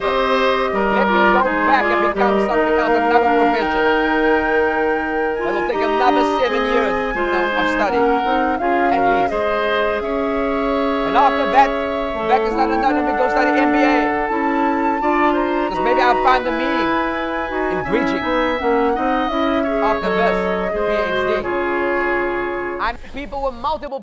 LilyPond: <<
  \new Staff \with { instrumentName = "flute" } { \time 4/4 \tempo 4 = 84 dis''4. d''8 c''8 d''8 dis''4 | f''4 g''2~ g''8 gis''8 | ais''4 gis''2 fis''4 | f''4 dis''4 e''2~ |
e''4. fis''16 g''16 fis''2 | a''4. ais''4. gis''4~ | gis''2 fis''4 e''4 | dis''2 cis''2 | }
  \new Staff \with { instrumentName = "oboe" } { \time 4/4 c''4 ais'4 gis'4 ais'4~ | ais'1 | dis''2 c''4 ais'4 | gis'8 ais'8 c''4 cis''2~ |
cis''2 a'2~ | a'4 d''8 c''8 b'2~ | b'4 e''4. dis''4 cis''8~ | cis''4 c''4 gis'2 | }
  \new Staff \with { instrumentName = "clarinet" } { \time 4/4 g'4. f'8 dis'8 f'8 g'8 dis'8~ | dis'8 d'8 dis'2~ dis'8 f'8 | g'4 gis'4 f'8 dis'8 cis'8 dis'8 | f'8 fis'8 gis'2.~ |
gis'4 a'8 e'8 d'2 | e'4 f'4 fis'4 e'4~ | e'8 fis'8 e'8 dis'8 cis'8 dis'8 e'8 gis'8 | a'4 gis'8 fis'8 f'2 | }
  \new Staff \with { instrumentName = "bassoon" } { \time 4/4 c'4 g4 gis4 g8 dis8 | ais4 dis2. | dis'8 d'8 c'4 gis4 ais8 c'8 | cis'4 gis4 cis'2~ |
cis'4 a4 d'2 | cis'4 d'4 dis'4 e'4~ | e'8 dis'8 cis'8 b8 ais8 c'8 cis'4 | fis4 gis4 cis2 | }
>>